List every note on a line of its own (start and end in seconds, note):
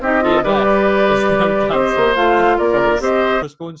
0.00 0.43 C4
0.00 0.21 D#4
0.00 0.23 G4
0.00 0.43 D#5
0.21 0.42 F4
0.21 0.43 A4
0.43 1.71 G3
0.43 2.15 G4
0.43 1.71 B4
0.43 1.71 D5
1.71 1.93 C4
1.71 2.57 C5
1.71 2.14 D#5
1.96 2.16 A#3
2.15 2.58 A3
2.15 2.99 F4
2.15 2.58 F5
2.58 2.99 A#3
2.58 3.01 A#4
2.58 3.01 D5
2.99 3.42 C4
2.99 3.41 G4
2.99 3.43 C5
2.99 3.43 D#5